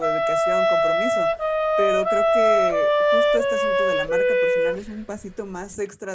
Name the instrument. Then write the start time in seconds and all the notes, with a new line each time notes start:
clarinet
0.00 E5
1.38 D#5
2.04 E5
2.71 D5
3.38 C#5
4.08 B4